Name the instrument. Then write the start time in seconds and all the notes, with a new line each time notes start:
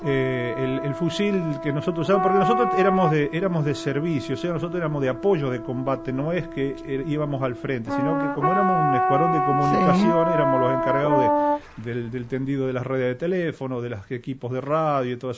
trombone
0.00 E4
2.11 F#4
3.13 E4
7.86 C#4
8.41 F#4
9.99 E4
11.07 D4